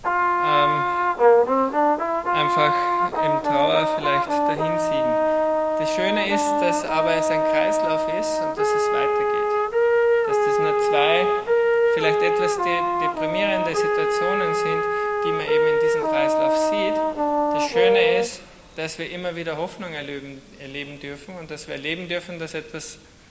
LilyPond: \new Staff \with { instrumentName = "trombone" } { \time 4/4 \tempo 4 = 105 f'2 ais8 c'8 d'8 e'8 | f'4. dis'8 d'8 dis'8 f'8 d'8 | dis'2. d'4 | dis'2. gis'4~ |
gis'4 ais'4 gis'2 | ais'4 gis'4 f'4 dis'4 | gis'2. ais'4 | dis'2 d'4 ais4 | }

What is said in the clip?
ähm, einfach im Trauer vielleicht dahin siegen. Das Schöne ist, dass aber es ein Kreislauf ist und dass es weitergeht. Dass das nur zwei vielleicht etwas deprimierende Situationen sind, die man eben in diesem Kreislauf sieht. Das Schöne ist, dass wir immer wieder Hoffnung erleben, erleben dürfen und dass wir erleben dürfen, dass etwas